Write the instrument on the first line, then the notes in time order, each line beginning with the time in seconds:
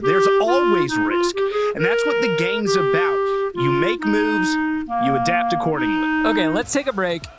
clarinet
0.01 G4
0.45 F4
0.88 D#4
1.09 F4
1.33 G4
1.50 G#4
1.77 A#4
2.64 G4
3.53 F4
3.97 D#4
4.86 A#3
5.73 D#4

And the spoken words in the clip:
There's always risk. And that's what the game's about. You make moves, you adapt accordingly. Okay, let's take a break.